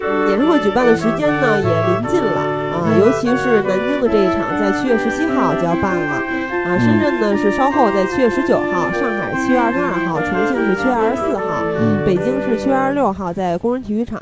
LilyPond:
<<
  \new Staff \with { instrumentName = "clarinet" } { \time 4/4 \tempo 4 = 148 a'4 d''4 fis''8 e''8 fis''4 | e''4 d''2 e''4 | fis''4 d''4 e''4 fis''4 | g''4 e''4 g''2 |
a''2 ais''2 | a''2 g''2 | a''8 g''8 f''4 g''8 f''8 e''4 | d''2 b'2 | }
  \new Staff \with { instrumentName = "trumpet" } { \time 4/4 fis'4 a'4 d''8 cis''8 d''4 | cis''4 a'2 cis''8 b'8 | cis''4 b'4 a'2 | g'2 c''2~ |
c''2 d''4 c''4~ | c''4 d''2 c''4~ | c''4 d''8 c''8 ais'4 e'4 | a'4 fis'4 d'2 | }
  \new Staff \with { instrumentName = "viola" } { \time 4/4 d'2 a'8 g'8 a'4~ | a'8 g'8 fis'2 a'8 g'8 | fis'2 e'4 d'4~ | d'4 c'8 d'8 e'8 f'8 g'8 e'8 |
f'2. g'4 | f'2. e'4 | f'8 e'8 d'4 e'8 d'8 c'8 b16 ais16 | a2 g2 | }
  \new Staff \with { instrumentName = "tuba" } { \time 4/4 d'4 fis4 e4 d4 | a,4 d2 a4 | ais4 b4 cis'4 d'4 | b4 c'4. d'8 e'8 c'8 |
f'4 e'4 d'4 e'4 | f'8 e'8 d'8 c'8 ais4 c'4 | f4 ais8 a8 g4 a8 g8 | fis8 e8 d4 g2 | }
>>